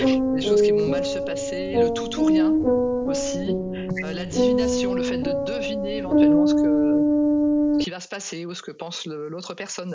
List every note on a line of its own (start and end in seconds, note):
0.00 0.43 C4
0.44 0.87 G#3
0.87 1.73 C#4
1.73 2.17 A#3
2.17 2.60 D#4
2.64 3.05 B3
3.05 3.45 C#4
3.45 4.32 F#3
4.35 5.21 B3
5.21 6.08 C#4
6.10 7.84 D4